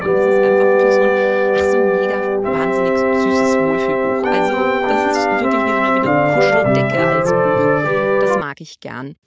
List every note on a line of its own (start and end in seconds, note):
0.00 2.44 G3
0.00 2.42 B3
0.00 6.03 G4
0.00 2.40 D5
2.42 4.22 C4
2.42 4.24 C4
2.42 4.23 E5
4.23 5.42 B3
4.23 4.51 D4
4.23 5.13 G5
4.51 4.81 C4
4.86 5.42 D4
5.14 5.44 F5
5.42 6.02 C4
5.42 6.32 C4
5.42 6.04 E5
6.04 6.34 D3
6.04 6.91 D5
6.04 6.64 F5
6.34 6.64 G3
6.34 6.49 B3
6.49 6.64 A3
6.64 6.94 C3
6.64 6.95 G3
6.64 7.24 E5
6.91 7.24 E3
6.91 7.25 G4
6.91 7.81 C5
7.24 7.54 F3
7.24 7.83 A4
7.24 8.42 D5
7.55 7.84 D3
7.83 8.42 G3
7.83 8.28 G4
7.83 8.42 B4
8.28 8.42 F4